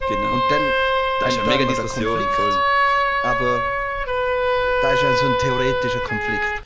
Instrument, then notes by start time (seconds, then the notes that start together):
oboe
0.00 C5
2.03 C#5
4.06 B4
6.07 G#4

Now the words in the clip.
Genau. Und dann Das ist eine entsteht mega Diskussion, voll. Aber da ist ja so ein theoretischer Konflikt.